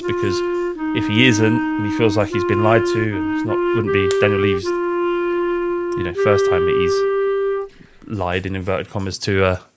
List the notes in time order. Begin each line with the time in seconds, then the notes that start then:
0.00 F4
0.74 D#4
2.29 F4
3.07 D#4
3.45 F4
3.84 G4
4.62 F4
6.14 G4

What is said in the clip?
Because if he isn't, and he feels like he's been lied to, and it's not, wouldn't be Daniel Levy's, you know, first time that he's lied in inverted commas to a